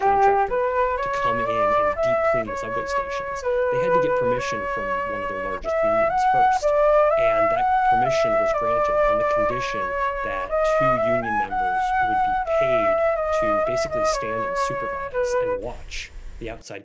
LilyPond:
\new Staff \with { instrumentName = "flute" } { \time 4/4 \tempo 4 = 123 g'4 b'4 cis''4 d''4 | e''4 cis''2 b'4~ | b'4 cis''2~ cis''8 e''8~ | e''8 fis''4 d''4 e''4 fis''8~ |
fis''8 e''4 d''2 cis''8~ | cis''4. dis''4 e''8 gis''8 fis''8~ | fis''4. e''4. dis''4 | e''8 dis''8 cis''2 b'4 | }